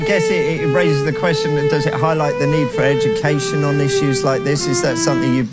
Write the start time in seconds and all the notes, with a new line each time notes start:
0.00 A4
0.56 G#4
1.10 A4
2.17 B4
2.72 A4
3.23 G4
4.58 F4
4.86 E4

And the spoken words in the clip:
guess it, it raises the question does it highlight the need for education on issues like this? Is that something you'd